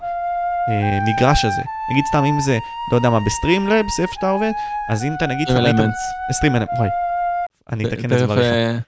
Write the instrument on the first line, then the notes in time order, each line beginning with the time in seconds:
flute
0.00 F5
0.80 G5
1.65 A5
2.47 A#5
4.15 G#5
4.98 F#5
6.65 F5